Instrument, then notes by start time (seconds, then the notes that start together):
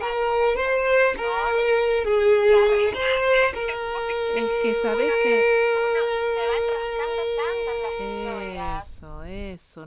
violin
0.00 A#4
0.56 C5
1.17 A#4
2.04 G#4
2.94 C5
3.54 A#4